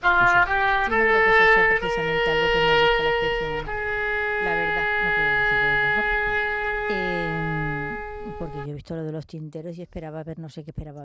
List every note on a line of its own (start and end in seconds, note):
0.02 0.45 F4
0.45 0.90 G4
0.90 1.81 A4
1.81 3.62 A#4
3.66 8.66 G#4